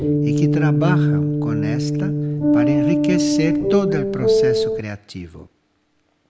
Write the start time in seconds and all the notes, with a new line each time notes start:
0.00 D3
2.41 D4
3.62 G3
4.20 A3